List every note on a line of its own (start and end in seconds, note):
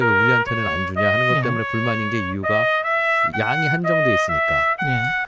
0.00 0.45 A#4
0.45 0.93 C#5
0.95 1.42 D#5
1.42 2.37 C#5
2.42 2.83 D#5
2.83 3.31 E5
3.32 3.80 F#5
3.83 4.28 D#5
4.28 4.76 E5
4.78 5.25 F#5